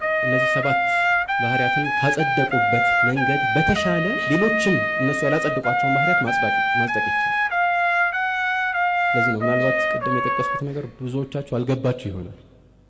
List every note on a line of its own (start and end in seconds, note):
0.00 0.62 D#5
0.62 1.25 F5
1.28 1.84 G5
1.84 2.15 G#5
2.18 2.49 G5
2.50 3.12 F5
3.15 3.75 G5
3.75 5.62 D#5
5.63 6.26 F5
6.26 6.88 G5
6.88 7.50 G#5
7.50 8.12 F5
8.12 8.73 F#5
8.73 9.36 F5
9.40 10.01 D#5
10.01 10.63 C#5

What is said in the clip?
እነዚህ ሰባት ባህሪያትን ካጸደቁበት መንገድ በተሻለ ሌሎችም እነሱ ያላጸድቋቸውን ባህሪያት ማጽደቅ ይቻላል። ለዚህ ነው ምናልባት ቅድም የጠቀስኩት ነገር ብዙዎቻችሁ አልገባችሁ ይሆናል።